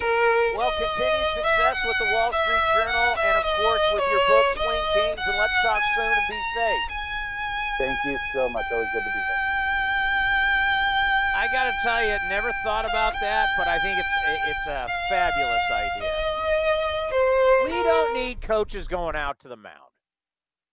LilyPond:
\new Staff \with { instrumentName = "violin" } { \time 4/4 \tempo 4 = 105 ais'4 dis''4. e''8 fis''4 | e''4 fis''8 e''8 dis''4 cis''4 | dis''4 fis''4 gis''4 ais''4 | gis''2. g''4~ |
g''1~ | g''2~ g''8 f''8 g''4~ | g''2 f''2 | dis''2 c''4 ais'4 | }